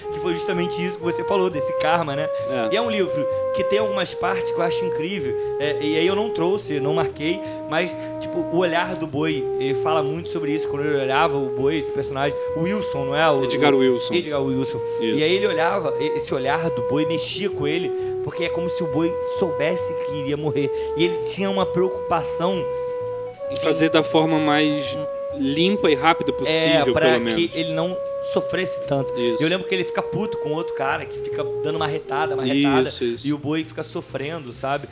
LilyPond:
\new Staff \with { instrumentName = "horn" } { \time 4/4 \tempo 4 = 59 gis'4 ais'8 c''8 cis''4 c''4 | ais'4 gis'4. g'8 dis'4~ | dis'4 g'4 gis'2 | b'2 ais'4 b'8 ais'8 |
b'4 fis'4 b'2 | a'4 b'2 cis''4~ | cis''4 b'2 cis''4~ | cis''8 b'8 ais'4. gis'4 g'8 | }